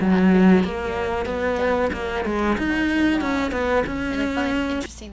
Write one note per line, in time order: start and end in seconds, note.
0.00 0.64 F#3
0.64 1.25 A#3
1.25 1.90 B3
1.92 2.24 A#3
2.24 2.57 G#3
2.58 3.21 D#4
3.21 3.51 C#4
3.51 3.84 B3
3.86 4.83 C#4